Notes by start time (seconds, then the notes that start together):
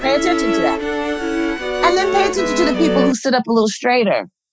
0.00 C#4 E4 A4 E5
0.79 D4 F#5
1.18 C#4 E4
1.58 B3 F#4 D5
1.94 A3 C#5
2.34 G#3 B3 B4 E5
2.73 F#3 A4 D5